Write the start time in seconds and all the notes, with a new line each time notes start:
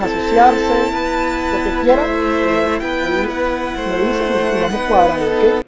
0.00 C4 E4 A4 A5
0.91 B3 B4
1.87 A3 C5 E5
2.79 B3 B4 G5
3.29 F#5
3.76 A3 C5
4.70 B3 D#4 B4
5.19 A4